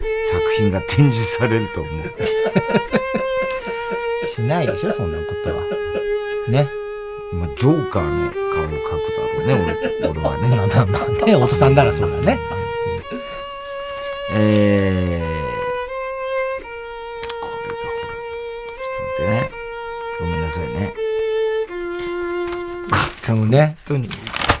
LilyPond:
\new Staff \with { instrumentName = "violin" } { \time 4/4 \tempo 4 = 83 a'4 ais'2 a'8 ais'8 | c''4 ais'4 gis'2~ | gis'2~ gis'8 fis'8 f'8 g'8 | a'2 ais'4 gis'4~ |
gis'4 ais'4 cis''2~ | cis''4 b'4 c''4 ais'4~ | ais'2 c''4 ais'4~ | ais'4 a'4 f'2 | }